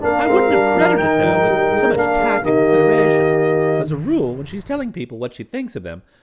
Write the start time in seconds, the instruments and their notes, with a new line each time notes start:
0.00 tuba A#3, trombone D4, horn A#4, trumpet F5
0.27 tuba G#3, trombone C4
0.48 tuba G3, trombone D4
0.75 tuba F3
0.97 tuba D#3, trombone D#4, trumpet G5
1.22 tuba F3
1.48 tuba G3
1.70 tuba G#3
1.95 tuba A#3, trombone D4, trumpet F5
2.17 horn G#4
2.42 tuba D#3, trombone A#3, horn G4, trumpet D#5